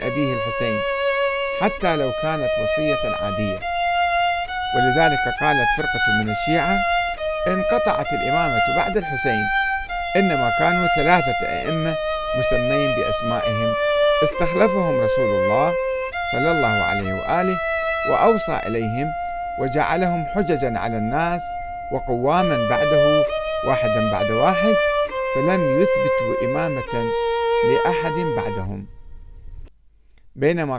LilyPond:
\new Staff \with { instrumentName = "violin" } { \time 4/4 \tempo 4 = 67 cis''2 dis''2 | f''4 fis''4 gis''8 fis''8 f''4 | dis''4 f''4 g''4 f''4~ | f''4 dis''2 d''4 |
c''2 f''4 e''4~ | e''4 f''2.~ | f''4 d''4 dis''4 d''4 | c''2 ais'2 | }